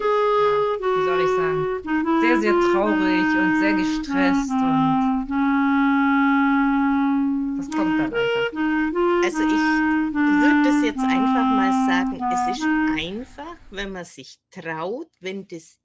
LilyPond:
\new Staff \with { instrumentName = "clarinet" } { \time 4/4 \tempo 4 = 148 gis'2 fis'2~ | fis'8 dis'8 e'4 f'4 dis'4~ | dis'2 cis'4 c'4~ | c'4 cis'2.~ |
cis'2. dis'4 | ais'4 dis'4 f'4 dis'4~ | dis'4 d'2 c'4~ | c'2 b4 dis'4 | }